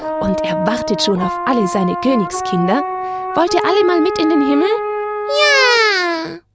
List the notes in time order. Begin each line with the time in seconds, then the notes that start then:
0.00 D#4
1.17 F4
2.31 F#4
3.47 G#4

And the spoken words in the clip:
und er wartet schon auf alle seine Königskinder. Wollt ihr alle mal mit in den Himmel? Ja.